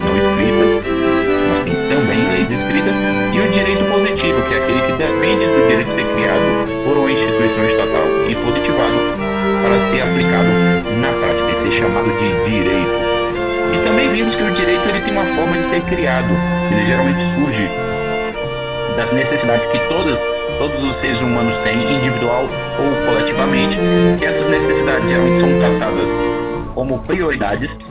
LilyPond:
<<
  \new Staff \with { instrumentName = "violin" } { \time 4/4 \tempo 4 = 72 d''4 e''4 fis''4 g''4 | d''4 e''4 c''4 d''4 | cis''2 d''4 e''4 | f''4 d''4 ais'4 d''4 |
f''4 g''2 a''4~ | a''4 f''4 d''2~ | d''4 f''2 d''4 | dis''4 d''8 c''4. ais'4 | }
  \new Staff \with { instrumentName = "violin" } { \time 4/4 b'8 a'8 g'4 a'4 b'4~ | b'4 c''4 e'4 b'4 | a'4. g'8 f'4 ais'4 | a'4 f'2 ais'4 |
c''4 d''4 c''2~ | c''2 ais'2~ | ais'4 c''2 ais'4~ | ais'8 a'8 ais'4. a'8 f'4 | }
  \new Staff \with { instrumentName = "viola" } { \time 4/4 g'8 f'8 e'8 d'8 c'4 d'4 | g'2 a'4 e'4~ | e'2 d'4 g'4 | c'4 ais2 f'4~ |
f'2 e'4 f'4~ | f'1~ | f'1 | dis'8 f'8 g'4 f'8. dis'16 d'4 | }
  \new Staff \with { instrumentName = "cello" } { \time 4/4 g4 c'8 b8 a4 g4~ | g4 c'4 b8 a8 gis4 | a2 ais4 g4 | f4 ais4 ais,4 ais4 |
a4 ais4 c'4 f4~ | f4 a4 ais2~ | ais4 a2 ais8 d'8 | g8 f8 dis4 f4 ais,4 | }
>>